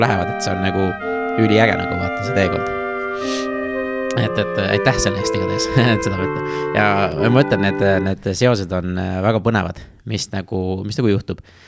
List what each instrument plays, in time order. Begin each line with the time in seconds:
0.00 tuba G3, clarinet A#3, saxophone D#5, trumpet G5
0.99 tuba A3, clarinet C4, trumpet F5
1.98 saxophone D5
2.22 tuba B3, clarinet G4
3.20 tuba C4, trumpet D#5
3.72 saxophone C5
4.19 tuba F3, clarinet G#4, trumpet D5
4.67 tuba G3, clarinet G4, saxophone B4
4.91 clarinet F4
5.17 tuba A3, clarinet E4, trumpet C5
6.14 tuba D3, clarinet F#4, saxophone A4
7.12 tuba G3, clarinet D4, saxophone G4, trumpet B4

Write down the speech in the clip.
lähevad, et see on nagu üliäge nagu vaata see teekond et, et aitäh selle eest igatahes, et seda ma ütlen. ja ma ütlen, need, need seosed on äh, väga põnevad, mis nagu, mis nagu juhtub